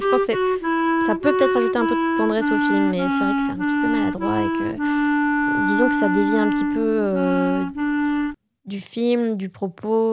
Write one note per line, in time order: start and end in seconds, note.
0.00 0.28 G4
0.29 0.59 F#4
0.60 1.19 E4
1.19 1.75 F#4
1.75 2.35 E4
2.37 2.94 D4
2.94 3.54 C#4
3.56 4.16 D4
4.17 4.75 E4
4.75 7.11 D4
7.11 7.70 C#4
7.74 8.33 D4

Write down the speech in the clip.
Je pense que c'est- ça peut peut-être ajouter un peu de tendresse au film, mais c'est vrai que c'est un petit peu maladroit et que, disons que ça dévie un petit peu euh, du film, du propos.